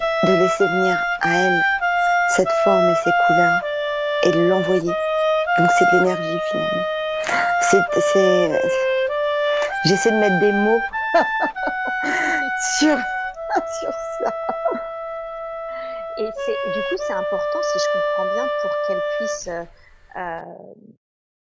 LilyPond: \new Staff \with { instrumentName = "clarinet" } { \time 4/4 \tempo 4 = 99 e''4 f''4 g''4 f''4 | e''4 f''4 d''2 | dis''4 f''4 dis''2 | f''4 d''4 c''4 d''4 |
g''2 a''4 fis''4~ | fis''2 e''2~ | e''2. cis''4 | d''1 | }